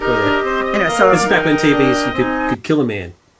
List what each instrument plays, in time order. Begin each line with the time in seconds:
0.00 bassoon D#4, clarinet G4, oboe A#4, flute D#5
0.20 bassoon D4
0.42 bassoon C4, oboe C5
0.64 oboe D#5
0.86 bassoon A#3, clarinet A#4, flute F5
1.08 oboe D5
1.24 bassoon D#4, oboe D#5, flute G5
1.69 bassoon D4
2.12 bassoon C4, clarinet D#4, flute G#5